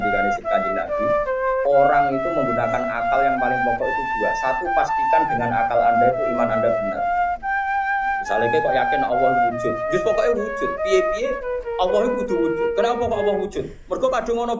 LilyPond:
\new Staff \with { instrumentName = "flute" } { \time 4/4 \tempo 4 = 142 f''4 e''4 d''4 c''4 | f''4 e''2 f''4 | g''4 a''2 g''8 a''8~ | a''8 g''16 a''16 g''8 f''4 e''4.~ |
e''8 f''4 g''2 gis''8~ | gis''8 g''4 f''4 dis''4.~ | dis''8 cis''4 dis''4 cis''8 b'8 ais'8 | b'4 ais'2 gis'4 | }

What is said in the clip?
ketika si kanjeng Nabi, orang itu menggunakan akal yang paling pokok itu dua. Satu pastikan dengan akal anda itu iman anda benar. Misalnya kayak kok yakin Allah wujud, just pokoknya wujud. Piye-piye Allah itu wujud. Kenapa kok Allah wujud? Mereka kadang ngono